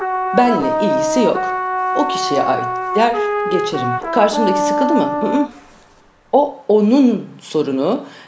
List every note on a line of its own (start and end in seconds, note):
0.00 0.44 F#4
0.45 0.60 E4
0.60 1.33 D#4
1.33 3.12 F#4
3.12 3.72 G#4
3.72 4.02 F#4
4.02 4.31 E4
4.31 5.50 D4